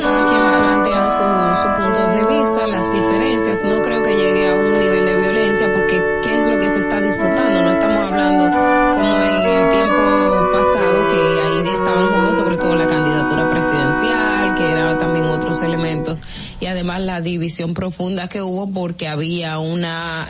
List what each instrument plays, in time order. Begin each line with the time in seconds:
0.00 bassoon B3, clarinet D4, oboe F#4, flute D5
0.89 bassoon G#3, clarinet B3, oboe E4
1.81 bassoon A3, clarinet A3, flute C#5
2.68 bassoon A2, clarinet E4, oboe A4
3.58 bassoon D3, clarinet F#4, flute D5
6.28 bassoon D4
7.15 bassoon C#4, clarinet E4, flute E5
8.07 bassoon D4, clarinet D4, flute F#5
8.51 bassoon B3, oboe D5
8.96 bassoon G#3, oboe B4, flute E5
9.42 bassoon A#3, clarinet C#4, oboe C#5
9.86 bassoon B3, clarinet D4, flute D5
10.30 clarinet F#4, oboe B4
10.75 bassoon E3, clarinet G4, flute C#5
11.64 bassoon F#3, clarinet F#4, oboe A#4
12.11 clarinet E4, flute B4
12.55 bassoon B2, clarinet D#4, oboe F#4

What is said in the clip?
cada quien claro. plantea sus su puntos de vista, las diferencias. No creo que llegue a un nivel de violencia porque ¿qué es lo que se está disputando? No estamos hablando como en el tiempo pasado que ahí estaba en juego sobre todo la candidatura presidencial, que era también otros elementos y además la división profunda que hubo porque había una...